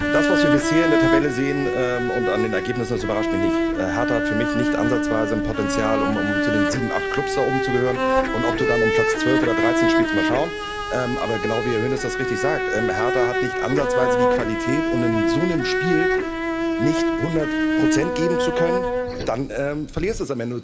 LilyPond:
\new Staff \with { instrumentName = "cello" } { \time 4/4 \tempo 4 = 100 d'4 e'4 fis'2~ | fis'4 e'4~ e'16 d'4.~ d'16~ | d'4~ d'16 cis'4 d'4 g'8.~ | g'4~ g'16 c'8 e'8 a'4 dis'8 e'16~ |
e'8. dis'8 gis'2~ gis'8. | fis'2. b4 | e'2 fis'4 e'4~ | e'4 dis'4 b2 | }